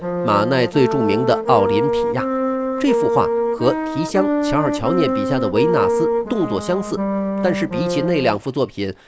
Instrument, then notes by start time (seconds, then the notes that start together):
bassoon
0.00 F3
0.72 A3
1.44 A#3
2.15 C4
2.86 A#3
3.58 D#4
4.13 D4
4.81 C4
5.53 A#3
6.24 G#3
6.95 G3
7.69 F3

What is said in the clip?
马奈最著名的《奥林匹亚》，这幅画和提香、乔尔乔涅笔下的维纳斯动作相似，但是比起那两幅作品，